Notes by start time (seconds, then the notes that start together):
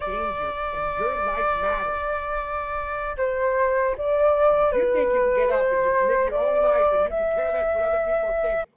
0.00 D5
3.17 C5
3.97 D5
4.72 B4
5.50 C5
6.30 D5
7.09 E5